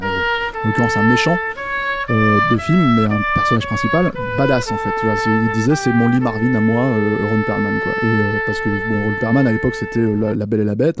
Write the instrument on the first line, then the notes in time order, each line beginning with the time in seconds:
oboe
0.01 A#4
0.53 A4
1.56 C#5
2.07 D5
2.57 E5
3.09 D5
3.59 C#5
4.14 B4
4.66 A4
5.69 G4
6.20 A4